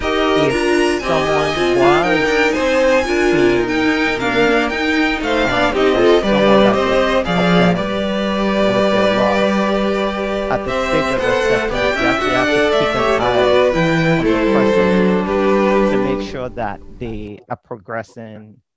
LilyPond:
<<
  \new Staff \with { instrumentName = "violin" } { \time 4/4 \tempo 4 = 118 dis''4 ais''4 gis''2 | g''4 gis''2~ gis''16 g''8.~ | g''16 f''4 g''4 f''4 dis''8.~ | dis''16 d''4 dis''4 f''4 d''8.~ |
d''1~ | d''4 e''4 fis''4 g''4 | fis''4 e''4 d''4 g''4 | c''2 b'2 | }
  \new Staff \with { instrumentName = "violin" } { \time 4/4 ais'2 dis''4. f''8 | ais'4 c''4 ais'2~ | ais'2~ ais'16 c''8 d''8 g'8 a'16~ | a'16 b'4 c''4 d''4 b'8.~ |
b'1~ | b'4 c''2 d''8 e''8~ | e''8 d''4 cis''8 b'2 | a'2 g'2 | }
  \new Staff \with { instrumentName = "viola" } { \time 4/4 g'4 f'4 g'4 f'4 | dis'2 f'4~ f'16 dis'8.~ | dis'16 ais4 dis'4. d'8 dis'8 f'16~ | f'16 g'2 gis'4 g'8.~ |
g'1~ | g'2 a'4 g'8 e'8 | fis'16 g'16 a'4 g'8 fis'4 e'4~ | e'4 d'2. | }
  \new Staff \with { instrumentName = "cello" } { \time 4/4 dis'4 d'4 c'8 ais8 c'8 d'8 | dis'8 d'8 c'4 d'4 dis'4~ | dis'16 d'4 dis'4 a8 b8 c'8.~ | c'16 g4 c'4 f4 g8.~ |
g1~ | g4 c'4 b8 a8 b8 cis'8 | d'4 a4 b4 e4 | a8 g8 fis4 g2 | }
>>